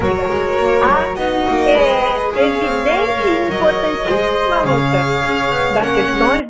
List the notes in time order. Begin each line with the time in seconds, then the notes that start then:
0.00 F#3 F#4 A#4 C#5
0.29 G#3
0.59 A#3
0.86 F#3
1.15 B3 D#4 F#4 D#5
1.48 A#3
1.74 G#3 G#4 B4
2.34 C#4 C#5 F5
2.62 C4
2.89 A#3 A#4
3.18 G#3
3.48 F#3 D#5
4.08 G#3 G#4 C5
4.64 C#3 C#5 F5
5.23 C#4
5.50 B3
5.81 A#3 C#4 F#5
6.12 G#3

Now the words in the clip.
negar, a é, evidente e importantíssima luta das questões